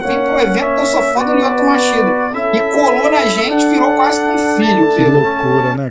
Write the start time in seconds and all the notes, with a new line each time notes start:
0.00 A#3 C#4 C#5 F#5
0.60 E5
1.15 B3 F#4 B4 D5
2.33 C#4 E4 A4 E5
3.46 D4 F#5
4.61 A3 A5
5.23 C#4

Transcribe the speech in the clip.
vim pro evento que eu sou fã do Lyoto Machida. E colou na gente, virou quase com um filho. Que Pedro. loucura, né,